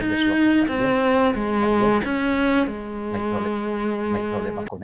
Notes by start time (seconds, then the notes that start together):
0.00 D#4
0.68 C4
1.34 G#3
2.05 C#4
2.66 G#3